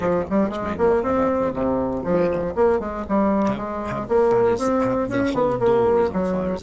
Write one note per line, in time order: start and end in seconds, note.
0.00 0.24 F3
0.29 0.49 G3
0.49 0.75 G#3
0.77 1.02 A#3
1.02 1.53 C4
1.53 2.03 C3
2.03 2.54 F3
2.55 2.79 A#3
2.79 3.05 G#3
3.09 3.56 G3
3.56 4.07 G#3
4.08 4.58 A#3
4.58 5.08 C4
5.08 5.33 C#4
5.33 5.59 B3
5.59 6.10 A#3
6.13 6.59 F#3